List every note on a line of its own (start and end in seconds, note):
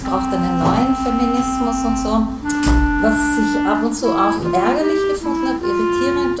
0.00 2.40 C4
2.40 4.00 D4
4.00 4.40 E4
4.41 4.79 F4
4.79 5.19 G4
5.19 5.59 E4
5.59 6.39 F4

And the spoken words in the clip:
braucht einen neuen Feminismus und so, was ich ab und zu auch ärgerlich gefunden habe, irritierend,